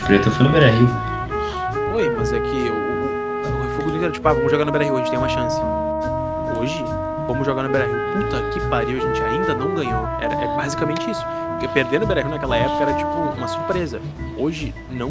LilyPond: \new Staff \with { instrumentName = "trombone" } { \time 4/4 \tempo 4 = 139 fis'2. gis'8 fis'8 | gis'8 ais'8 gis'2.~ | gis'4.~ gis'16 ais'4 dis'4~ dis'16~ | dis'1~ |
dis'4.~ dis'16 gis'2~ gis'16~ | gis'8. a'4. g'8 fis'8 e'8 d'16~ | d'8. e'2.~ e'16~ | e'4 d'2 e'4 | }